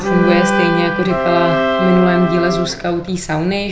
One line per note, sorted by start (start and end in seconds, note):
0.00 1.07 G3
0.00 2.70 G4
0.00 1.07 B4
0.00 1.09 G5
1.07 2.69 C4
1.07 2.67 C5
1.07 2.69 E5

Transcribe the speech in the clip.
funguje stejně, jako říkala v minulém díle Zuzka u té sauny,